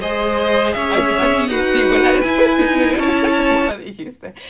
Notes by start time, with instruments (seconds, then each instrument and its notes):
0.00 cello G#3, viola G#4, violin C5 D#5
0.73 cello C#4, violin C#5 E5
1.47 cello D#4, viola F#4, violin B4 F#5
2.20 viola E4, cello E4, violin G#5
2.58 cello D#4
2.96 cello C#4, violin C#5 A5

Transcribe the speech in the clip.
Ahí qué te ríes? Sí, huele a eso. Me dio risa como lo dijiste.